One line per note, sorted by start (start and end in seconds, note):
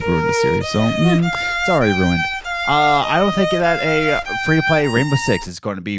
0.00 0.61 A#4
0.61 1.21 D#5
1.21 1.80 F5
1.80 2.41 G5
2.44 3.01 F5
3.01 3.62 D#5
3.63 4.24 F5
4.25 4.83 G5
4.83 5.43 A#5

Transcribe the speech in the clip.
ruined the series. So mm, it's already ruined. Uh, I don't think that a free to play Rainbow Six is going to be